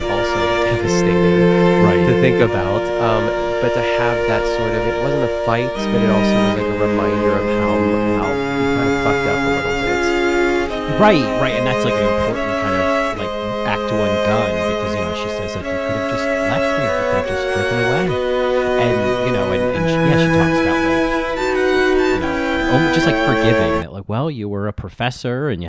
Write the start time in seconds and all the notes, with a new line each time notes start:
0.00 A#3 F4 A#4 D5
0.82 F3 A4 C5
2.44 A#3 A#4 D5
5.74 G3 D#4 D#5
6.58 G#3 G#4 C5
7.42 G#2
8.21 C#3 C#4 F5
9.85 C#4 F4
10.69 C4 D#4 D#5
11.49 G#3 G#4 C5
12.29 C#4 C#5
12.35 E5
13.15 G#3 C5 D#5
15.60 C#4 C#5 E5
16.85 B3
17.24 A#3 F#4 F#5
18.06 B3 B4 D#5
18.91 B2
19.73 E3 E4 G#5
20.55 E4
21.35 D#4 F#4 A5
21.54 F#5
21.98 A5
22.19 C#4 E4 G5
22.60 B3
23.01 A3 C#5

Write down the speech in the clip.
also devastating Right. to think about. Um, but to have that sort of it wasn't a fight, but it also was like a reminder of how how he kind of fucked up a little bit. You're right, right, and that's like an important kind of like act one gun because you know she says like you could have just left me, you could have just driven away, and you know, and and she, yeah, she talks about like you know almost just like forgiving that like well you were a professor and you